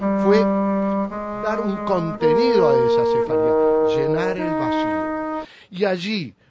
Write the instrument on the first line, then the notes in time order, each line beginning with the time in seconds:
bassoon
0.00 G3
1.09 G#3
2.19 A#3
3.27 D#3
4.36 D#4